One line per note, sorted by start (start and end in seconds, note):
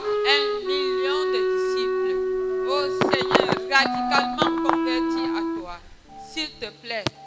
0.00 0.61 G#4
0.61 3.76 F#4
3.76 4.38 B3
4.38 5.64 E4